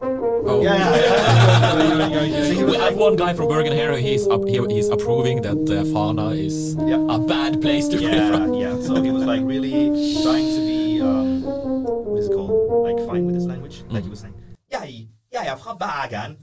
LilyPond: \new Staff \with { instrumentName = "tuba" } { \time 4/4 \tempo 4 = 142 c'8 ais8 gis8 f8 ais4 ais,4 | dis4 dis'8 d'8 c'8 ais8 a8 f8 | ais4. gis8 g4 gis4 | ais4 dis2. |
dis'2 d'4 dis'4 | b4 c'2 d'4 | dis'2 c'4 cis'8 c'8 | ais8 gis8 g8 a8 ais4 f4 | }